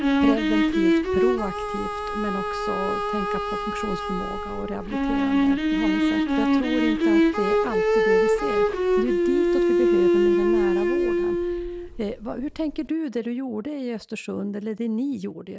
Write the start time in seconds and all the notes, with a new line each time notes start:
0.00 C#4
0.36 D#4
0.72 E4
1.04 F#4
1.37 G#4
4.91 C#4
5.57 D#4
6.26 C#4
6.63 D#4
7.00 E4
7.33 G#4
7.70 A4
8.38 G#4
8.73 F#4
9.06 F4